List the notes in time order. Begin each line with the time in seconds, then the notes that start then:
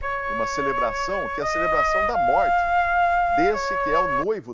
0.01 C#5
1.41 D#5
2.13 F5
3.53 C#5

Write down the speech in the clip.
uma celebração, que é a celebração da morte desse que é o noivo